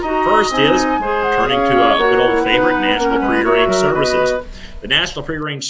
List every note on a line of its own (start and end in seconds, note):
0.00 0.50 D#4
0.00 0.51 F#4
0.00 0.99 D#5
0.00 0.49 A#5
0.50 0.98 C4
0.50 1.00 D#4
0.50 1.22 G#5
0.98 1.47 G#3
0.98 1.99 G#4
0.98 1.49 C5
1.22 1.46 F#5
1.47 1.97 C#4
1.47 2.43 C#5
1.47 1.96 F5
1.97 2.46 A#3
1.97 2.24 F#4
1.97 3.43 F#5
2.24 2.46 E4
2.43 2.95 D#4
2.43 2.92 B4
2.50 2.97 B3
2.94 3.21 A#3
2.94 3.40 C#4
2.94 3.18 A#4
3.21 3.43 G#3
3.21 3.44 B4
3.40 3.67 A#3
3.40 4.38 F#4
3.40 3.67 C#5
3.40 3.93 E5
3.67 3.91 F#3
3.67 3.92 A#4
3.93 4.42 B3
3.93 4.43 B4
3.93 4.42 D#5